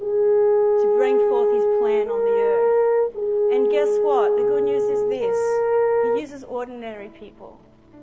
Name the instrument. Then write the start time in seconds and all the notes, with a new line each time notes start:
horn
0.00 G#4
2.06 A#4
3.14 G#4
5.19 A#4